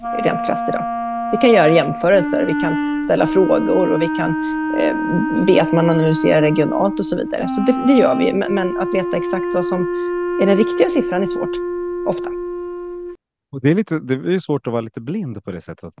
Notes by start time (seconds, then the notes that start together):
0.00 A#3
2.11 D4
3.13 D#4
7.36 C4
8.40 F4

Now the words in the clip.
rent krasst idag. Vi kan göra jämförelser, vi kan ställa frågor och vi kan eh, be att man analyserar regionalt och så vidare. Så det, det gör vi, men, men, att veta exakt vad som är den riktiga siffran är svårt, ofta. Och det, är lite, det är svårt att vara lite blind på det sättet, att